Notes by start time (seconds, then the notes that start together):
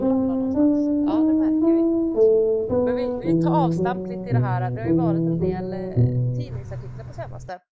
0.00 C4
0.54 D4
1.08 D#4
1.61 E4
2.14 A3
2.69 B3
3.24 E3
3.76 F#3
4.30 B2
4.85 E3
5.40 F#3
5.95 B2